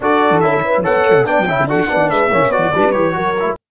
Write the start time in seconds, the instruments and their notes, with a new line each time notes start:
0.00 tuba D4, trombone F#4, horn A4, trumpet D5
0.40 tuba C#4, trombone E4, trumpet E5
0.64 horn B4
0.81 tuba B3, trombone A4, horn C#5, trumpet F#5
1.05 tuba A3
1.24 tuba B3, trombone D4, horn D5, trumpet G5
1.46 tuba C#4, trombone E4, horn E5
1.65 tuba D4, trombone F#4, horn A4, trumpet F#5
1.87 tuba B3, trombone D4, horn D5
2.09 tuba G#3, horn B4, trumpet E5
2.29 tuba A#3, trombone C#4, horn C#5
2.49 tuba B3, trombone F#4, trumpet D5
2.74 tuba G3, trombone D4, horn B4
2.91 tuba E3, trombone G4, trumpet C#5
3.12 tuba F#3, trombone F#4, horn A#4
3.39 trombone E4